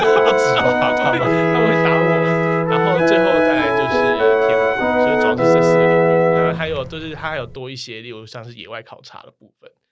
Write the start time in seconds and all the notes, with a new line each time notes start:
0.00 A3 E4 C5 F#5
0.59 B3 D#4 B4
1.18 E3 G#4 E5
2.66 A4 F#5
2.94 E4 B4 E5 G#5
3.29 D#4
3.58 C#4 E4 A4
3.90 B3 G#4
4.17 A3 C#5 F#5
4.80 B3 D#4 B4
5.09 A4
5.36 E3 B3 G#4 E5